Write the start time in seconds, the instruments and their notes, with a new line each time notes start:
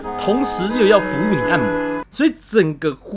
0.00 bassoon G#2, clarinet B3, oboe D#4, flute G#4
0.68 bassoon G#3, clarinet D#4, oboe G#4, flute B4
1.00 bassoon F#3
1.37 bassoon E3, clarinet D4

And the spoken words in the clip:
同时又要服务你按摩，所以整个